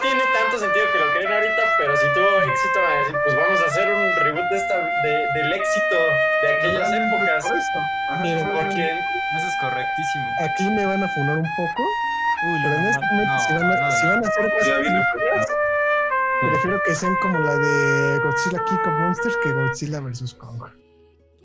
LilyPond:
\new Staff \with { instrumentName = "trumpet" } { \time 4/4 \tempo 4 = 97 c''4 d''4 e''4 d''4 | c''4 d''4 e''4 f''4~ | f''4 dis''2 f''4 | g''1~ |
g''2~ g''8 gis''8 ais''4 | gis''4 g''4 f''4 dis''4 | f''8 dis''8 d''4 c''4 d''8 c''8 | ais'2 a'4 ais'4 | }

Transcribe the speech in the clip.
tiene tanto sentido que lo creen ahorita, pero si tuvo éxito, van a decir, pues vamos a hacer un reboot de esta, de- del éxito de aquellas épocas. por eso. Ajá. Porque Eso es correctísimo. Aquí me van a funar un poco, Uy, lo pero normal. honestamente, No, si van a, no si van a hacer más Ya viene películas, preparado. prefiero que sean como la de Godzilla King of Monsters que Godzilla vs. Kong.